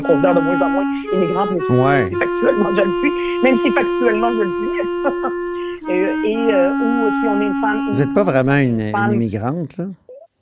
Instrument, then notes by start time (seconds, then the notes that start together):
clarinet
0.00 C#4
1.04 G#4
1.56 F#4
2.10 F4
5.81 D#4
6.30 C#4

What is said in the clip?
considère de moins en moins immigrante, mais Ouais. si factuellement je le suis, même si factuellement je le suis. Euh, et euh, ou si on est une femme. Vous n'êtes pas vraiment une, une femme- immigrante, là?